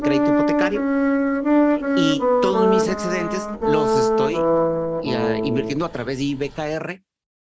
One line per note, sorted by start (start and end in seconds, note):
0.00 0.71 D4
0.72 1.43 C#4
1.43 1.79 D4
1.80 2.16 C#4
2.19 2.52 B3
2.52 2.85 A3
2.85 3.56 G#3
3.60 4.31 A3
4.31 5.02 E3
5.02 5.74 A2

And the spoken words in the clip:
crédito hipotecario y todos mis excedentes los estoy invirtiendo a través de IBKR